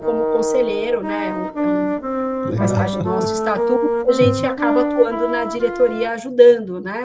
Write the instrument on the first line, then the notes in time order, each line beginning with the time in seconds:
bassoon
0.00 D#3
1.01 D#4
1.54 D4
2.01 C4
2.56 G3
3.03 A3
3.55 A#3
4.06 C4
4.57 D4
5.09 E4
5.58 F4